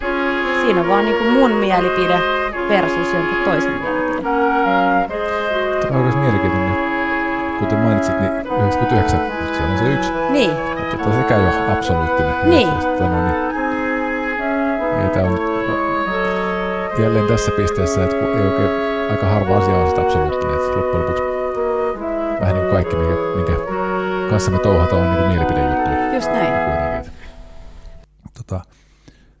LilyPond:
<<
  \new Staff \with { instrumentName = "flute" } { \time 4/4 \tempo 4 = 71 cis''2 dis''4 cis''4~ | cis''4 fis''8 f''8 dis''4 cis''4~ | cis''4 e''4 fis''4 gis''4~ | gis''4 fis''2. |
gis''4 e''4 cis''4 dis''4~ | dis''4 e''2 fis''4 | dis''2 e''8 dis''8 cis''4~ | cis''4 dis''8 e''8 fis''4 e''4 | }
  \new Staff \with { instrumentName = "oboe" } { \time 4/4 gis'4 ais'4 c''4 gis'4~ | gis'4 ais'4 c''4 gis'4~ | gis'2 b'2~ | b'8 cis''16 dis''16 cis''4 b'4. a'8 |
gis'2 cis''2 | c''4 cis''2. | b'1 | ais'4 b'4. a'8 gis'4 | }
  \new Staff \with { instrumentName = "clarinet" } { \time 4/4 f'4. fis'4. f'4~ | f'8 dis'8 cis'4 gis'8 fis'8 e'4~ | e'2 dis'4 e'4~ | e'2. dis'4~ |
dis'4 cis'8 dis'8 e'4 a'4 | gis'2. fis'4~ | fis'2 e'8 fis'8 gis'4 | fis'4. e'8 dis'4 b4 | }
  \new Staff \with { instrumentName = "bassoon" } { \time 4/4 cis'8 c'8 ais4 gis4 cis4 | cis'8 b8 ais8 fis8 gis4 cis4~ | cis4 cis'4 b8 a8 gis8 fis8 | e4 a4 b2 |
c'4 cis'8 b8 a8 gis8 fis4 | gis4 cis'2 ais4 | b4. ais8 gis8 fis8 e4 | fis4 b4 b,4 e4 | }
>>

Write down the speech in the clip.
Siinä on vaan niin mun mielipide versus jonkun toisen mielipide. Tuo on aika mielenkiintoinen kuten mainitsit, niin 99, mutta siellä on se yksi. Niin. Että tota, sekä ei ole absoluuttinen. Niin. Ja, tota, no, niin, niin tämä on nyt jälleen tässä pisteessä, että kun ei oikein, aika harva asia on sitten absoluuttinen, että loppujen lopuksi vähän niin kuin kaikki, minkä, minkä kanssa me touhataan, on niin kuin mielipidejuttuja. Just näin. Kuitenkin. Että, tota,